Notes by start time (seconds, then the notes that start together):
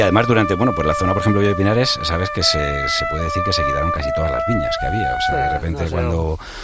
0.00 D5
2.39 E5
3.18 D5
4.00 E5
4.78 F#5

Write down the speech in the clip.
Además, durante, bueno, pues la zona, por ejemplo, de Pinares, sabes que se, se puede decir que se quitaron casi todas las viñas que había. O sea, de repente no cuando